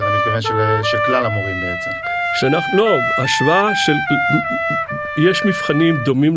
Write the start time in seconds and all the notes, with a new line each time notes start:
0.00 D5
0.44 A4
0.82 D5
1.22 E5
2.02 F5
2.42 G5
2.85 E5
3.23 A5
3.66 G5
4.07 F5
4.44 E5
4.87 D5